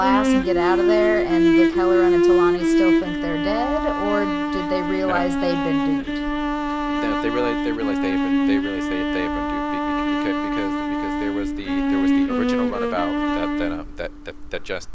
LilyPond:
\new Staff \with { instrumentName = "viola" } { \time 4/4 \tempo 4 = 139 c'4 f'2 e'4 | f'2 e'4 d'4~ | d'1 | cis'2 d'2~ |
d'2 cis'2 | d'1~ | d'2. cis'4~ | cis'8 b4 ais8 d'2 | }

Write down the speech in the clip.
ass and get out of there, and the Kellerun and T'Lani still think they're dead, or did they realize they'd been duped? No, they realized they realized they had been they realized they they had been duped because because because there was the there was the original runabout that that uh, that, that that just